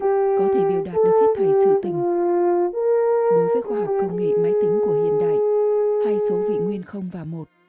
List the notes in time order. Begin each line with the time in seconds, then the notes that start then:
0.00 G4
0.92 A4
1.36 G4
1.83 F4
2.73 A#4
3.64 G#4
3.86 G4
4.09 G#4